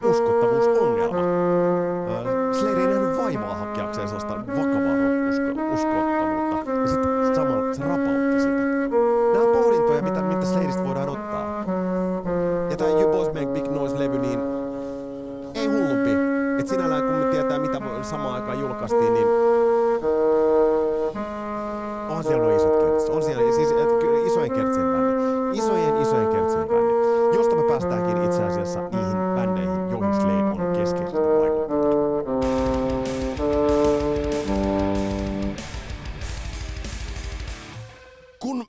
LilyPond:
\new Staff \with { instrumentName = "bassoon" } { \time 4/4 \tempo 4 = 54 ais4 f4 c'4 gis4 | cis'4 dis'4 c'4 cis'4 | ais4 fis4 gis8 fis8 f8 dis8 | cis2 cis'4 c'4 |
gis4 ais4 dis4 gis4 | dis4 ais4 c'4 a4 | ais4 f4 fis4 g8 f8 | dis8 d8 c4 d4 g,4 | }